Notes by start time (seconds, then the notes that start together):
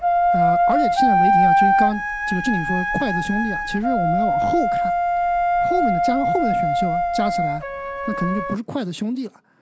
0.00 F5
0.95 G5
1.89 G#5
3.82 F5
7.60 C#5